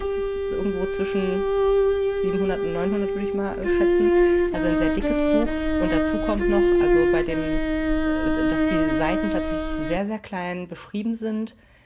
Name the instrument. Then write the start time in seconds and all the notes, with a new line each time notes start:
viola
0.00 G4
3.63 F4
4.52 D#4
5.02 D4
5.45 D#4
6.38 F4
7.27 D#4